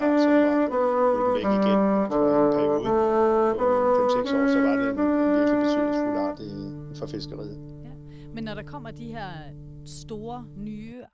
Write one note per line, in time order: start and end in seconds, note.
0.00 0.70 D4
0.70 1.40 B3
1.42 2.08 G3
2.08 2.79 D3
2.84 3.54 A3
3.57 4.24 B3
4.24 4.94 C#4
4.95 6.35 D4
6.35 10.92 D3